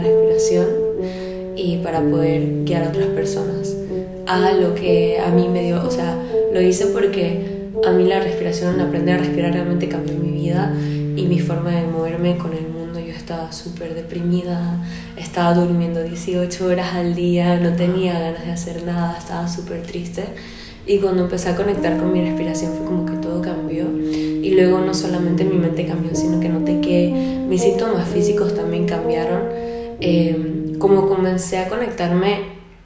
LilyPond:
\new Staff \with { instrumentName = "tuba" } { \time 4/4 \tempo 4 = 62 a4 fis4 d4 g4 | fis8 gis8 a8 ais8 b8 a8 g4 | a4 d2. | ais1~ |
ais1~ | ais2~ ais8 dis'4.~ | dis'8 dis2~ dis8 dis'8 d'8 | c'8 ais8 gis4 ais4 dis4 | }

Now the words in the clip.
respiración y para poder guiar a otras personas a lo que a mí me dio, o sea, lo hice porque a mí la respiración, aprender a respirar realmente cambió mi vida y mi forma de moverme con el mundo. Yo estaba súper deprimida, estaba durmiendo 18 horas al día, no tenía ganas de hacer nada, estaba súper triste. Y cuando empecé a conectar con mi respiración fue como que todo cambió. Y luego no solamente mi mente cambió, sino que noté que mis síntomas físicos también cambiaron. Eh, como comencé a conectarme